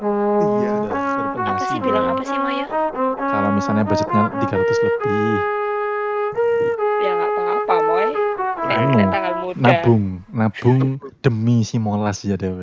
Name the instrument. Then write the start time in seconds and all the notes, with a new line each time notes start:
trombone
0.00 G#3
0.91 C#4
1.37 F#4
1.79 C4
2.24 C#4
2.70 D#4
2.94 C4
3.18 C#4
3.85 D#4
4.08 F4
4.31 C#4
4.53 A#4
5.00 G#4
6.35 A#4
6.78 G#4
7.68 A4
8.13 G#4
8.37 F#4
8.57 E4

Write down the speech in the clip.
iya Sudah Apa berpenghasilan. sih bilang apa sih Maya? Kalau misalnya budgetnya 300 lebih, Ya nggak apa-apa, Moy. Nek, Anu, nek tanggal muda. nabung, nabung demi si molas ya Dewi.